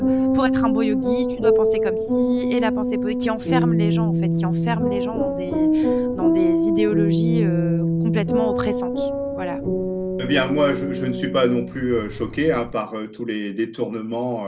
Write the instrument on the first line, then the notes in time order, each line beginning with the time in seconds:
tuba
0.00 C4
1.03 B3
1.41 A3
2.07 B3
3.45 E3
4.79 B3
5.16 C#4
5.51 D#4
5.83 B3
6.21 E4
6.88 E3
8.28 B3
8.93 C#4
9.65 F#3